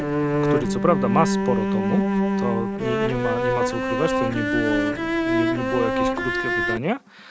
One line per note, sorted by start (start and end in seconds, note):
0.00 0.62 D3
0.62 2.79 G3
2.79 3.10 A3
3.10 3.70 B3
3.70 4.32 C4
4.33 4.95 D4
4.95 5.56 E4
5.56 6.16 C4
6.16 6.77 F4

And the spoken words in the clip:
który co prawda ma sporo tomów, to nie, nie, ma, nie ma co ukrywać, to nie było, nie, nie było jakieś krótkie wydanie.